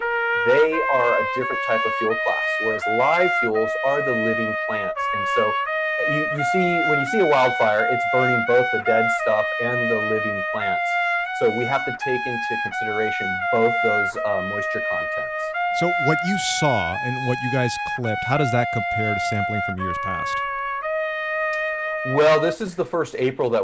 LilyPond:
\new Staff \with { instrumentName = "trumpet" } { \time 4/4 \tempo 4 = 85 ais'4 c''4 cis''4 dis''4 | f''4 dis''2 cis''4 | dis''4 f''4 fis''4 f''4 | fis''8 f''8 dis''2 f''4 |
fis''4 gis''4 fis''4 f''4 | dis''2 f''4 fis''4 | gis''4. fis''8 f''2 | cis''4. dis''2~ dis''8 | }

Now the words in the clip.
They are a different type of fuel class, whereas live fuels are the living plants. And so uh, you, you see, when you see a wildfire, it's burning both the dead stuff and the living plants. So we have to take into consideration both those uh, moisture contents. So, what you saw and what you guys clipped, how does that compare to sampling from years past? Well, this is the first April that